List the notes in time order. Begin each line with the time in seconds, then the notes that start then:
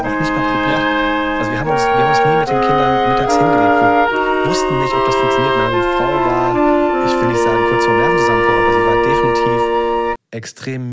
0.00 G#3 D#4 C5 G#5
1.63 A#3 A#4 C#5 G5
2.45 C4 G#4 D#5 F#5
3.26 D4 A#4 F5
4.06 D#4 F#4 A#5
4.49 C5
4.89 E4 G4
5.69 F4 A5
6.09 E4
6.52 D4 D5
6.91 C4
7.32 A#3 A#5